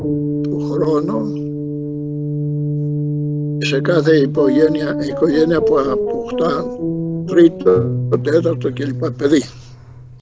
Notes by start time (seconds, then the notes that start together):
0.00 D3
4.34 D4
5.08 C#4
5.31 B3
5.57 A3
5.85 G#3
6.06 A#3
6.29 B3
6.78 E3
7.25 F#3
7.75 B2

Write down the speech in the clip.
το χρόνο σε κάθε οικογένεια, οικογένεια που αποκτά τρίτο, τέταρτο κλπ. παιδί.